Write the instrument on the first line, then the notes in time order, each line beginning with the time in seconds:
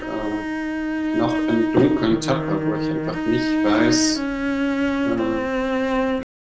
cello
0.00 D#4
2.10 D#3
3.13 D#4
4.15 C#4
5.18 C4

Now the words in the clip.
äh, noch im Dunkeln tappe, wo ich einfach nicht weiß, äh,